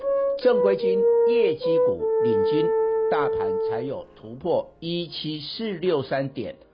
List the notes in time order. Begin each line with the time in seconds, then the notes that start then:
0.00 C#5
0.42 B4
0.79 A#4
1.60 B4
1.98 A4